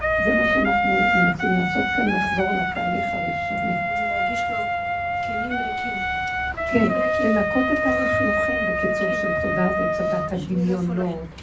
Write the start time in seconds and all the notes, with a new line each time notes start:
0.00 D#5
0.64 F5
1.39 F#5
2.08 G#5
2.39 F#5
2.75 F5
5.49 F#5
6.56 E5
6.89 D#5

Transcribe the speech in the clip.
זה מה שאנחנו מנסים לעשות כאן, לחזור לתהליך הראשוני. להגיש לו כלים ריקים. כן, לנקות את הלכלוכים, בקיצור, של תודעת עץ הדת, הדמיונות,